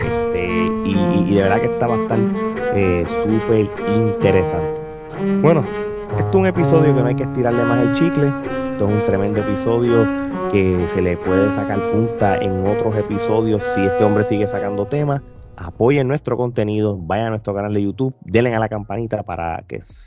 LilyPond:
\new Staff \with { instrumentName = "double bass" } { \time 4/4 \tempo 4 = 128 ais4 a4 f4 ais4 | a8 g8 a8 b8 c'8 ais8 gis4 | ais4 dis2 g4 | gis4 gis,4 cis2 |
cis'2 c'4 ais4 | c'4 cis'4 fis4 gis4 | cis'4 ais4 b4 ais8 gis8 | ais4 b2. | }